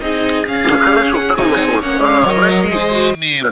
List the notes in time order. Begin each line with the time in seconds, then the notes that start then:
0.00 C4 D#4 G#4 D#5
0.46 C#4 F5
1.12 F#5
1.35 C4 D#4 G#5
1.79 A#3 C#4 C#5 F#5
1.99 G#3 F5
2.25 F#3 A#4 D#5
2.69 G#3 G#4 C5
2.91 F#4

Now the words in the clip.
Хорошо, второй пока, вопрос. А, пока в России... мы не имеем да.